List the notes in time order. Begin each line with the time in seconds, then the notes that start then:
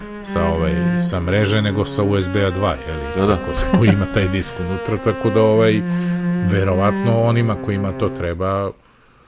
0.00 G#3
0.27 G3
0.55 F3
1.12 C#3
2.20 C#4
2.48 C4
2.75 A#3
3.31 C4
3.84 C#4
4.42 A#3
4.95 C4
5.53 F3
6.61 G3
7.15 C3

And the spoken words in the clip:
sa ovaj sa mreže nego sa USB-a 2, je li? Da, da. Tako se ko ima taj disk unutra, tako da ovaj verovatno onima kojima to treba